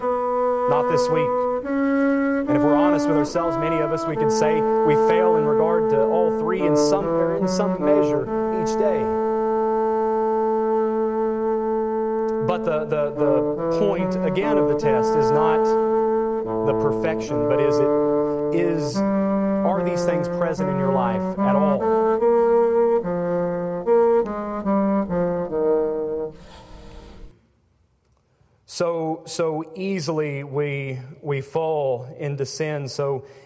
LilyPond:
\new Staff \with { instrumentName = "bassoon" } { \time 4/4 \tempo 4 = 73 b2 cis'4 d'4 | e'4 a2. | d8 e8 fis8 d8 a2~ | a1 |
d8 e8 fis8 d8 a2 | a,4 d2 g4 | f4 fis4 g8 a8 ais4 | f4 ais8 gis8 g8 f8 dis4 | }